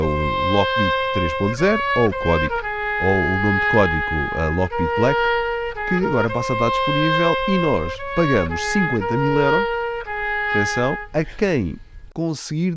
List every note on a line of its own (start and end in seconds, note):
0.00 1.57 C5
1.57 2.09 C#5
2.11 2.49 C5
2.49 2.62 A#4
2.62 4.70 G#4
4.70 5.75 A#4
5.75 6.01 G#4
6.01 6.27 A#4
6.28 7.97 C5
7.97 8.49 C#5
8.49 9.00 G#4
9.00 10.04 A#4
10.05 11.10 G#4